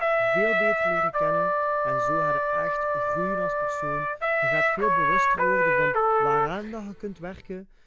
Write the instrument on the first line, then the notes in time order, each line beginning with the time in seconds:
trumpet
0.00 E5
1.13 D5
4.20 E5
4.80 C#5
5.38 B4
5.94 A4